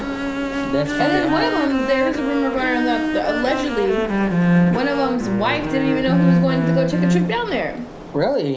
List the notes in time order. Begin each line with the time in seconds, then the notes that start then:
0.00 C#4
0.86 D4
1.27 D#4
1.70 C4
2.15 A#3
2.60 D#4
3.25 D4
3.49 C4
3.67 A#3
3.88 A3
4.09 G3
4.30 F3
4.76 A#3
5.21 A#2
5.61 D#3
6.07 F3
6.47 E3
6.91 F3